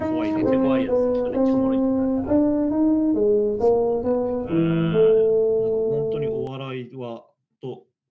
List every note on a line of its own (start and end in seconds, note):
0.00 0.43 D#4
0.45 0.88 C4
0.88 1.32 B3
1.33 2.23 C4
2.27 2.70 D4
2.70 3.14 D#4
3.14 3.59 G#3
3.59 4.03 A#3
4.03 4.48 B3
4.49 4.92 E3
4.92 6.47 A3